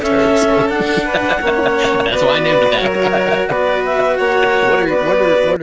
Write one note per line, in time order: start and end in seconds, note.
0.00 0.70 C#4
0.00 0.69 C#4
0.00 1.04 A4
0.00 0.69 E5
0.69 1.39 D4
0.69 1.40 D4
0.69 2.09 F#5
1.04 1.39 B4
1.41 2.11 A#3
1.41 2.08 C#4
1.41 2.10 C#5
2.08 2.81 B3
2.08 5.57 F#4
2.08 2.78 B4
2.08 2.78 D5
2.78 3.48 F#3
2.78 3.48 A#4
2.78 3.48 C#5
3.48 4.18 B3
3.48 4.17 B4
3.48 3.83 D5
3.85 4.15 E5
4.15 4.88 A#3
4.15 4.85 C#5
4.15 4.85 F#5
4.85 5.57 B3
4.85 5.55 B4
4.85 5.57 D5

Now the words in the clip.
turds. That's why I named it that. What are what are what